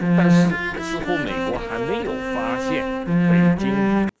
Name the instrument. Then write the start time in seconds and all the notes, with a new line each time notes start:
cello
0.00 F3
0.50 F4
0.77 E4
1.04 D4
1.28 C4
1.56 A#3
2.05 C4
3.06 F3
3.57 G3